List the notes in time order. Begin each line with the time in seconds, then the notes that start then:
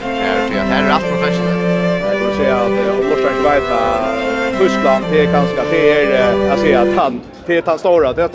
0.00 A3 C4 C5 F5
0.50 G3 E5
1.00 F3 A4 D5
2.01 G3 G4 B4
3.01 C4 C5 E5
3.50 B3
3.98 C4 F5
4.05 A3
4.52 G3 E5
5.01 F3 A4 D5
5.52 D3
6.00 G3 G4 B4
6.52 F4